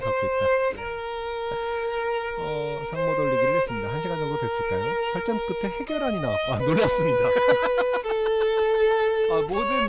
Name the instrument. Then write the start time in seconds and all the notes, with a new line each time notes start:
violin
0.00 C5
0.76 A#4
2.94 C5
3.67 A#4
5.87 D#5
6.59 B4
8.03 A4
9.53 C#5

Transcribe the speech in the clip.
갖고 있다. 네. 어, 상모 돌리기를 했습니다. 한 시간 정도 됐을까요? 설전 끝에 해결안이 나왔고, 아, 놀랍습니다. 아, 모든